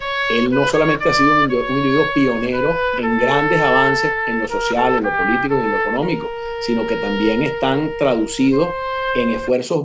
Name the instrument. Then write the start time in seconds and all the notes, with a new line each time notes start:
oboe
0.00 C#5
0.51 B4
0.72 C#5
1.00 D5
1.49 C#5
2.52 B4
3.02 A4
4.49 A#4
4.75 A4
5.02 G4
5.49 A4
6.01 A#4
8.51 C5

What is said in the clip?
Él no solamente ha sido un individuo, pionero en grandes avances en lo social, en lo político y en lo económico, sino que también están traducidos en esfuerzos